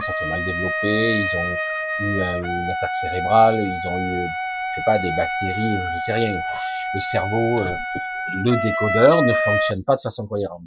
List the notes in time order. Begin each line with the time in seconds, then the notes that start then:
0.00 D#5
2.43 F#5
8.50 E5
9.10 D#5